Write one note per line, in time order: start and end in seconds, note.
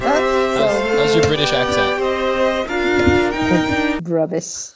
0.00 0.67 C4
0.00 0.65 G4
0.00 1.34 C5
0.00 0.66 E5
0.66 1.33 A3
0.66 1.32 A4
0.66 1.33 F5
1.32 1.97 B3
1.32 2.66 G4
1.32 1.97 D5
1.32 2.02 G5
1.97 2.64 C4
1.97 2.64 C5
1.97 2.67 D#5
2.67 3.34 D4
2.67 3.32 F4
2.67 3.99 A#4
2.67 3.30 F5
3.30 3.66 D#4
3.30 3.99 D#4
3.30 3.97 G5
3.66 3.99 D4